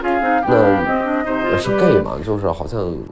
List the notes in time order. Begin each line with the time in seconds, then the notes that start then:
0.00 C#4 F4 G#4 F5
0.20 C4 D#4
0.41 B3 D4 G4 G5
0.61 F5
0.82 C4 D#5
1.03 D4
1.23 C3 D#4 C5
1.42 F4
1.63 G3 G4 B4 D5